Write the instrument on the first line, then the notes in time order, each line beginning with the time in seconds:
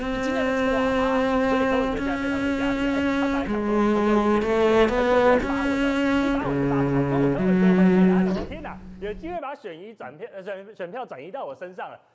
cello
0.00 C4
1.97 C#4
3.47 G#3
4.42 A3
4.89 B3
5.42 C#4
6.43 C#3
7.38 F#3